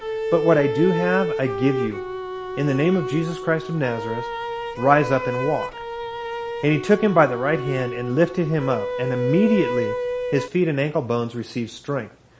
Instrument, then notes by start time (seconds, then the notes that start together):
violin
0.00 A4
1.43 G4
1.91 F#4
3.81 A#4
4.76 B4
5.71 A#4
6.68 F#4
8.58 B4